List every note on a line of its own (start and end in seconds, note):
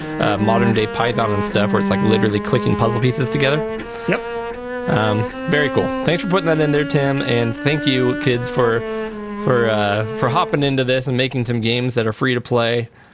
0.00 0.37 D#3
0.37 0.75 G3
0.76 1.12 A#3
1.12 1.50 G#3
1.52 2.28 G3
2.30 3.03 G#3
3.03 3.79 A3
3.82 4.54 A#3
4.54 5.30 B3
5.31 6.07 C4
6.10 7.55 C#4
7.55 8.31 D4
8.35 8.73 B3
8.74 9.11 A3
9.11 9.86 G#3
9.86 10.62 A3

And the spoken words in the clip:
uh, modern day Python and stuff, where it's like literally clicking puzzle pieces together. Yep. Um, very cool. Thanks for putting that in there, Tim, and thank you, kids, for for uh, for hopping into this and making some games that are free to play.